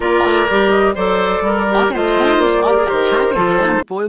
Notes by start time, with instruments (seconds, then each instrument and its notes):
0.00 bassoon A#3, clarinet F4, oboe A#4, flute D5
0.23 bassoon A3
0.49 bassoon G3, clarinet G4
0.69 flute D#5
0.94 bassoon F#3, clarinet A4, oboe C5, flute D5
1.41 bassoon G3, oboe A#4
1.69 clarinet G4
1.93 bassoon A3, clarinet F4, oboe C5, flute D#5
2.37 bassoon A#3, flute D5
2.65 clarinet G4, oboe A#4
2.76 clarinet G#4
2.86 bassoon D#3, clarinet G4, flute C5
3.35 bassoon F3, clarinet F4, oboe A4
3.60 clarinet D#4